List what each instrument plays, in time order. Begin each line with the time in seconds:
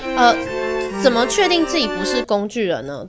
0.00 cello C4, viola E4, violin C5 G5
0.24 cello A#3
0.45 cello A3, viola F#4, violin A5
0.89 cello G3, viola G4, violin A#4 A#5
1.11 cello A3, violin C5
1.36 cello A#3, violin D5
1.62 cello C4
1.81 cello D4, viola F#4, violin A5
2.01 violin C5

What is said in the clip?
呃，怎么确定自己不是工具人呢？